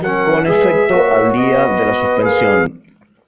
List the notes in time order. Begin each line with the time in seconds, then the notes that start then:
0.00 F#3 C#4 A#4 F#5
0.45 G#3 G#4 B4 E5
0.90 A#3 F#4 C#5
1.36 B3 B4 D#5
2.20 A#3 G#4 F5
2.46 G#3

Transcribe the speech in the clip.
con efecto al día de la suspensión.